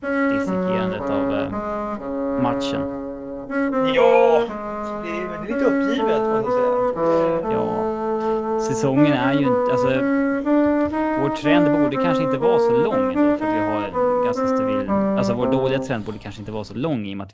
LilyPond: \new Staff \with { instrumentName = "bassoon" } { \time 4/4 \tempo 4 = 121 cis'4 fis4 cis4 gis4 | cis2. cis'8 c'8 | ais4 gis2 cis'4 | a4 b4 e4 a4~ |
a2 d'8 cis'8 b4 | cis'4 d'4 dis'4 d'4 | c'4 ais4 c'8 d'8 dis'4 | b4 c'4 g4 c4 | }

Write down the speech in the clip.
dissekerandet av eh, matchen? Ja, det är, det är lite uppgivet måste jag säga. Det, Ja, säsongen är ju inte, alltså. Vår trend borde kanske inte vara så lång ändå för att vi har en ganska stabil, alltså vår dåliga trend borde kanske inte vara så lång i och med att